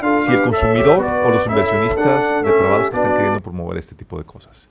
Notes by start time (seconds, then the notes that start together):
0.00 D4 F4 A4 F5
0.26 G4 B4
0.48 A3 A4 C#5 E5
0.77 G4
0.97 B3 F#4 B4 D5
1.48 C#4 E4 A4 E5
1.97 D4 F#5
2.43 A3 C#4 E5
2.68 G4
2.91 B3 D4 F#4 D5